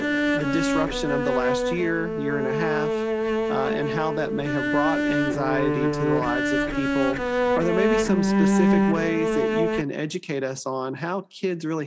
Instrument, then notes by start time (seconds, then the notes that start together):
cello
0.00 D4
0.41 C#4
0.90 B3
1.77 A3
4.44 D4
5.34 D3
6.24 D4
6.71 C#4
7.17 B3
7.60 A3
8.07 G3
8.95 A3